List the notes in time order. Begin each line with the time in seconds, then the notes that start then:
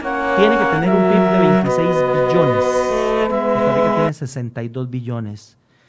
0.00 A#3 C#4 C#5 F#5
0.79 F#3 F#4 A#4 E5
1.63 B3 B4 D#5
2.89 A3
3.27 G#3 B3 E5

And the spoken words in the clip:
tiene que tener un PIB de 26 billones. Costa Rica tiene 62 billones.